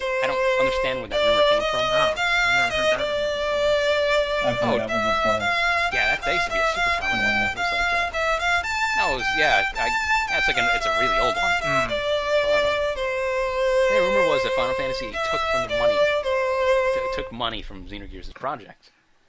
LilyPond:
\new Staff \with { instrumentName = "violin" } { \time 4/4 \tempo 4 = 111 c''2 d''4 dis''4 | f''4 dis''8 d''2~ d''8~ | d''4 e''4 f''4 g''8 f''8 | e''8 f''8 g''4 f''4 e''8 f''8 |
a''4 g''4 a''4 g''8 f''8 | e''4 f''8 e''8 d''2 | c''1 | e''4 d''4 c''2 | }